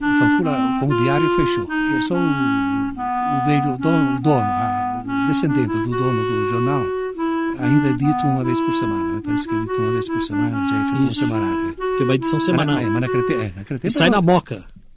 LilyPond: \new Staff \with { instrumentName = "clarinet" } { \time 4/4 \tempo 4 = 143 d'4 c'4 f'2 | dis'4 cis'2 b4~ | b4 cis'4 b2 | cis'4 d'8 e'8 fis'2~ |
fis'4 e'4 d'4 b4 | e'2 d'8 e'8 fis'4 | e'8 d'8 cis'4. d'8 e'4 | fis'4 e'4 d'8 e'8 fis'4 | }